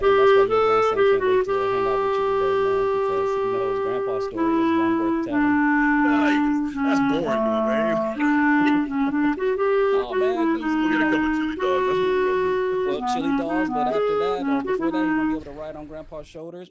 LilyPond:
\new Staff \with { instrumentName = "clarinet" } { \time 4/4 \tempo 4 = 125 g'4 a'4 g'8 fis'8 g'4~ | g'1~ | g'4 e'2 d'4~ | d'2 cis'4 a4~ |
a4 d'4. cis'8 d'8 fis'8 | g'4 fis'8 e'8 dis'2 | fis'2. b8 cis'8 | dis'8 b8 gis'4 cis'8 fis'16 e'16 dis'4 | }